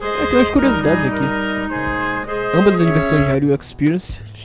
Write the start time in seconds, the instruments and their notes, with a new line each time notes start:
0.00 bassoon G#3, clarinet G#4, oboe C5, flute D#5
0.56 bassoon G3, clarinet D#4, oboe A#4
0.83 oboe G#4
1.12 oboe A#4
1.69 bassoon G#3, oboe G#4, flute C5
2.23 clarinet G#4, oboe C5, flute D#5
2.77 bassoon C#4, oboe C#5, flute E5